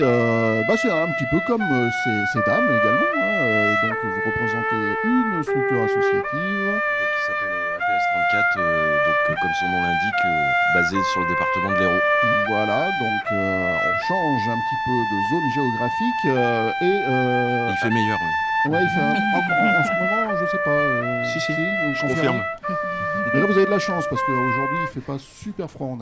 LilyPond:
\new Staff \with { instrumentName = "trumpet" } { \time 4/4 \tempo 4 = 77 e''2 fis''4 d''4 | e''4 a'2 g'4 | d''2 f''4 d''4 | g''4 f''4 c''4 d''4 |
g''4 e''4 a''2~ | a''4 g''2 a''4 | g''4 f''8 e''8 d''4 e''4~ | e''4 d''2 c''4 | }